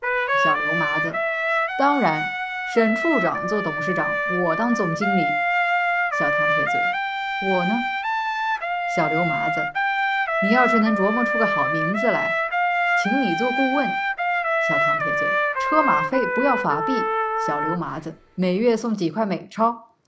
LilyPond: \new Staff \with { instrumentName = "trumpet" } { \time 4/4 \tempo 4 = 108 b'8 cis''8 d''4 e''4 fis''4~ | fis''4 e''4 d''2~ | d''4 f''2 d''4 | f''8 g''2 a''4 f''8~ |
f''4. g''4 e''4 d''8~ | d''4. e''4 f''4 g''8~ | g''4. f''8 e''4 d''4 | c''4 b'4 a'2 | }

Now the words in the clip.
小刘麻子，当然。沈处长做董事长，我当总经理。小唐铁嘴，我呢？小刘麻子，你要是能琢磨出个好名字来，请你做顾问。小唐铁嘴，车马费不要法币。小刘麻子，每月送几块美钞。